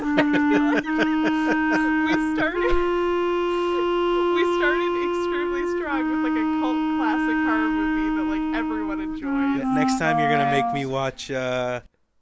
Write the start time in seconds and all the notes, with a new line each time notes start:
0.00 D4
0.83 D#4
2.52 F4
5.86 D#4
9.19 C#4
9.58 C4
10.01 A#3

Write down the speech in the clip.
I feel like we started we started extremely strong with like a cult classic horror movie that like everyone enjoys. Yeah, next time you're gonna make me watch uh,